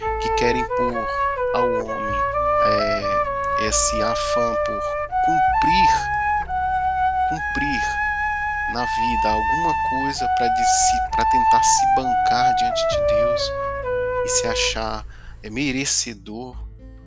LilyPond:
\new Staff \with { instrumentName = "flute" } { \time 4/4 \tempo 4 = 130 a'4. b'8 cis''4 b'4 | cis''4 d''4 e''8 d''8 cis''4 | d''2. fis''4 | a''4 gis''4 fis''2 |
gis''2. a''4~ | a''2 fis''2 | a''4. g''8 fis''4. e''8 | d''4 cis''4 b'2 | }